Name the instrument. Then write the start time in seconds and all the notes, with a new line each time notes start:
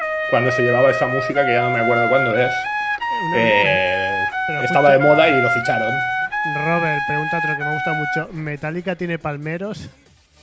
trumpet
0.00 D#5
1.34 F5
2.33 F#5
2.64 G#5
3.00 A#5
3.65 G#5
4.31 F#5
4.99 F5
5.63 F#5
6.30 G#5
7.59 F#5